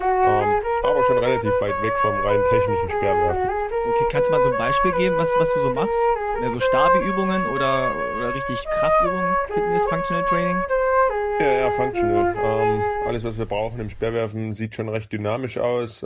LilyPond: \new Staff \with { instrumentName = "flute" } { \time 4/4 \tempo 4 = 146 fis'4 gis'8 ais'8 b'4 ais'8 b'8 | cis''4. b'4 ais'8 gis'4 | fis'8 gis'8 ais'4 b'4 cis''4 | b'2 ais'4 gis'8 ais'8 |
c''4 cis''2.~ | cis''4 dis''4 cis''4 gis'4 | cis''2 c''4 gis'4~ | gis'4 f'4 gis'2 | }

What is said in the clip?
Ähm, aber schon relativ weit weg vom rein technischen Speerwerfen. Okay, kannst du mal so ein Beispiel geben, was, was du so machst? Mehr so Stabi-Übungen oder, oder richtig Kraftübungen, Fitness, Functional Training? Ja, ja, functional. Ähm, alles, was wir brauchen im Speerwerfen, sieht schon recht dynamisch aus.